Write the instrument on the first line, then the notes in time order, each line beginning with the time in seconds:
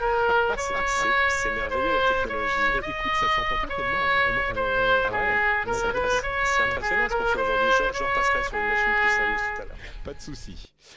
oboe
0.00 A#4
0.56 C#5
1.70 C5
2.28 C#5
2.81 D#5
3.69 C#5
4.55 C5
5.11 G#4
5.66 A#4
5.93 B4
6.22 C#5
6.81 G#4
7.09 A#4
7.36 C5
7.93 C#5
8.52 G#4